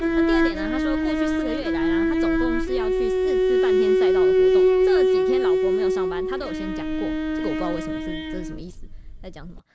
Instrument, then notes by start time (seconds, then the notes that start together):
viola
0.00 E4
0.54 D#4
1.64 E4
2.66 F#4
6.43 D#4